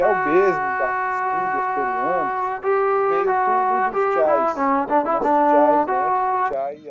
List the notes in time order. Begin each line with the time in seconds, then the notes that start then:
0.01 F#4
2.62 G4
3.26 F#4
3.92 G4
4.26 E4
4.55 C#4
4.89 D4
5.05 E4
5.22 D4
5.87 F#4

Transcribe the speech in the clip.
é o mesmo das cúmbias peruanas, veio tudo dos chais, nossos chais, né? Chai,